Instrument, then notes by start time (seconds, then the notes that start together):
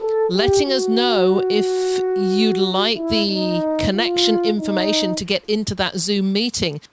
horn
0.00 A4
0.33 G4
0.65 F#4
2.94 E4
3.26 D#4
3.92 F4
4.57 D#4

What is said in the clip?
letting us know if you'd like the connection information to get into that Zoom meeting.